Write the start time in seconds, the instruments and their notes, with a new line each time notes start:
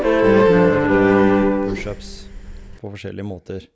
0.00 cello A3, clarinet E4, violin A4, flute C5
0.24 cello G3
0.47 cello F3, clarinet D4
0.68 cello D3
0.86 cello G3, violin G4, flute B4